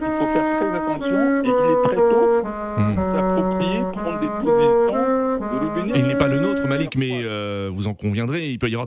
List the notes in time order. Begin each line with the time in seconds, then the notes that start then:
0.00 D#4
0.99 C#4
1.44 B3
1.95 A#3
2.42 G#3
2.95 F#3
3.94 G#3
4.44 A#3
4.91 C4
5.39 G#3
5.87 C#4